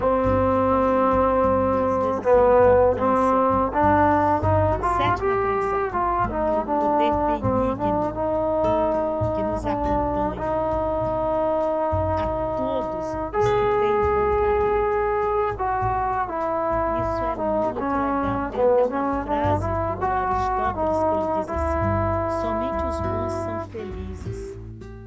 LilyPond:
\new Staff \with { instrumentName = "trombone" } { \time 4/4 \tempo 4 = 81 c'2. b4 | c'4 d'4 dis'8 f'8 g'4 | f'8 dis'8 d'4 c'8 d'8 dis'4~ | dis'4 d'4 dis'2~ |
dis'2 gis'2~ | gis'4 fis'4 e'4. dis'8 | cis'4 b8 cis'8 d'8 e'8 fis'4 | dis'4 e'2. | }